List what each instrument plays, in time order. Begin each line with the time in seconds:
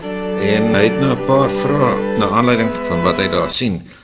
0.00 cello F#3, viola D4, violin A4 D5
1.15 cello G3, violin G4 B4
1.77 violin A4
2.33 cello G#3, viola B3, violin B4 E5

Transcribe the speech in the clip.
En hy het nou 'n paar vrae na aanleiding van wat hy daar sien.